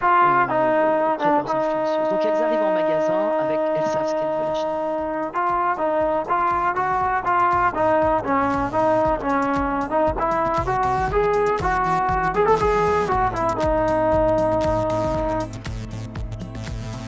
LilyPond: \new Staff \with { instrumentName = "trombone" } { \time 4/4 \tempo 4 = 124 f'4 dis'4. d'8 dis'4~ | dis'1~ | dis'2. f'4 | dis'4 f'4 fis'4 f'4 |
dis'4 cis'4 dis'4 cis'4~ | cis'8 dis'8 e'4 fis'4 gis'4 | fis'4. gis'16 a'16 gis'4 fis'8 e'8 | dis'1 | }